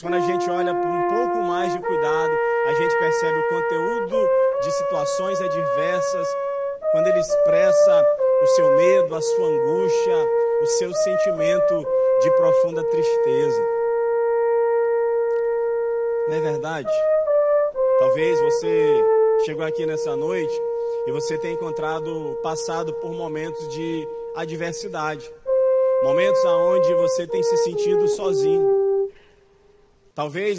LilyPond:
\new Staff \with { instrumentName = "horn" } { \time 4/4 \tempo 4 = 66 f'2 ais'2~ | ais'8 c''8 cis''2~ cis''8 dis''8 | d''4 c''4 ais'2 | dis''8 d''8 c''4 ais'2~ |
ais'2~ ais'8 dis''8 d''8 c''8 | ais'8 a'4 ais'2~ ais'8~ | ais'1 | c''2 ais'8 gis'8 g'4 | }